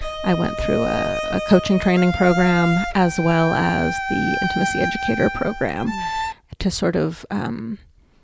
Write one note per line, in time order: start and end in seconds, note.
0.01 1.96 D#5
1.96 2.93 F5
2.94 5.86 G5
5.86 6.32 A5